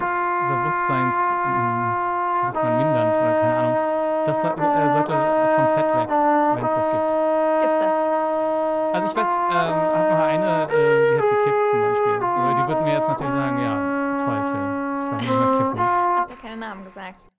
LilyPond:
\new Staff \with { instrumentName = "trombone" } { \time 4/4 \tempo 4 = 118 f'1~ | f'4 dis'2.~ | dis'4 d'4 dis'2 | d'4 dis'2.~ |
dis'2 f'4 dis'4~ | dis'4 ais'4 gis'2 | f'4 dis'4 cis'2~ | cis'2 c'4 f'4 | }